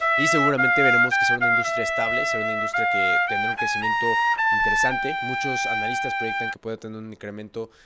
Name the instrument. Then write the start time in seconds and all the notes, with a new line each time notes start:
trumpet
0.00 E5
0.57 F5
1.10 G5
1.40 F5
1.63 E5
2.72 F5
3.27 G5
3.57 G#5
3.82 A#5
4.37 A5
4.90 G5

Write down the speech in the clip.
y seguramente veremos que será una industria estable, será una industria que tendrá un crecimiento interesante. Muchos analistas proyectan que puede tener un incremento